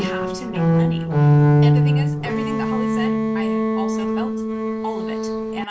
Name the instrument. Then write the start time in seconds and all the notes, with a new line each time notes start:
double bass
0.00 F#3
0.56 E3
1.12 D3
2.27 A3